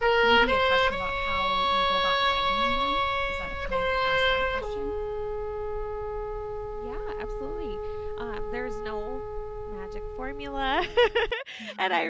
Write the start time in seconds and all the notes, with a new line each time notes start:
0.01 A#4
0.47 C5
0.91 C#5
3.70 C5
4.62 G#4